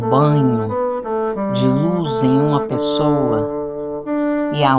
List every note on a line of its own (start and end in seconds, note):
0.00 0.67 A3
0.67 1.01 B3
1.03 1.34 A3
1.34 2.02 G3
2.03 2.68 A3
2.68 4.02 D3
4.04 4.72 D4